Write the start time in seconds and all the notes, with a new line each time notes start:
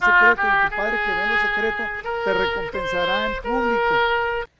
0.00 F4
0.36 G4
0.70 G#4
2.03 A#4
2.73 C5
3.44 A#4